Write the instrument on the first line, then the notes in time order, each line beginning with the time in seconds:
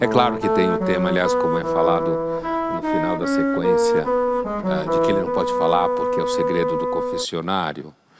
bassoon
0.00 A2
0.40 A3
0.79 F#3
1.21 B3
1.61 E3
2.42 E4
2.82 D#4
3.20 C#4
3.62 A#3
4.03 B3
4.44 G#3
4.63 F#3
4.85 E3
5.23 B3